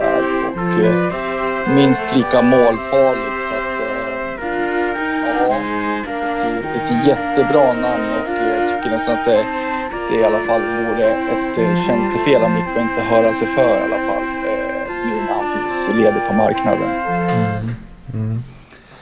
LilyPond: <<
  \new Staff \with { instrumentName = "flute" } { \time 4/4 \tempo 4 = 109 c''4. d''8 e''4 fis''4 | g''4 e''2. | f''4 g''4 gis''4 f''4 | g''4 f''4 dis''4 f''4 |
g''4 a''4 ais''4 g''4~ | g''4 a''2 g''4~ | g''2. a''4~ | a''4 g''4. f''4. | }
  \new Staff \with { instrumentName = "trumpet" } { \time 4/4 g'4 a'8 b'8 c''2 | d''4 c''2. | ais'2 c''4 ais'4~ | ais'1~ |
ais'4 c''4 d''2 | c''1~ | c''1 | d''2 c''2 | }
  \new Staff \with { instrumentName = "viola" } { \time 4/4 e'4 f'4 g'4 a'4 | g'1 | f'4 dis'8 d'8 dis'4 d'4 | dis'4 d'4 dis'4 f'4 |
dis'2 f'2 | e'4 f'2 e'4~ | e'2. f'4~ | f'2 e'4 a'4 | }
  \new Staff \with { instrumentName = "cello" } { \time 4/4 c'4 f4 c'4 b8 a8 | b4 c'2. | d'4 dis'4 gis4 ais4 | dis4 ais4 c'4 d'4 |
dis'4 c'4 ais8 a8 ais4 | c'4 f8 g8 a8 f8 c'4~ | c'2. f'8 e'8 | d'8 c'8 ais4 c'4 f4 | }
>>